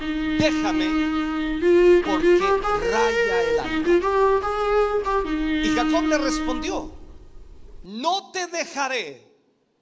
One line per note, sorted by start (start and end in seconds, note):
0.00 1.61 D#4
1.61 2.01 F4
2.05 2.21 D#4
2.21 2.39 F4
2.39 2.60 G4
2.63 2.81 G#4
2.81 3.62 A#4
3.64 3.84 D#4
3.85 4.01 F4
4.01 4.41 G4
4.42 5.02 G#4
5.04 5.24 G4
5.24 6.85 D#4